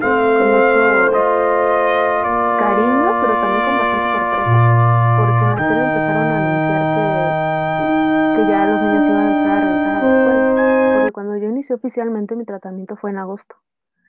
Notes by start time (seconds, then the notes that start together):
0.00 A3 C4 C5 F5
1.12 F4 D#5
2.21 A#3 A#4 D5
4.45 A#2
5.56 D#3 D#4 G5
7.80 D#4
8.89 D4
9.99 C4 C5
10.55 G#5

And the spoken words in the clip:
con mucho cariño, pero también con bastante sorpresa, porque en la tele empezaron a anunciar que que ya los niños iban a empezar a regresar a la escuela, porque cuando yo inicié oficialmente mi tratamiento fue en agosto.